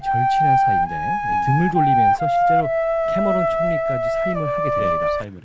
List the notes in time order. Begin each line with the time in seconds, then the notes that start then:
0.00 G5
0.85 G#5
1.74 G5
2.18 F5
2.62 E5
4.34 D5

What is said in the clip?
절친한 사이인데 예, 음. 등을 돌리면서 실제로 캐머런 총리까지 사임을 하게 됩니다. 네, 사임을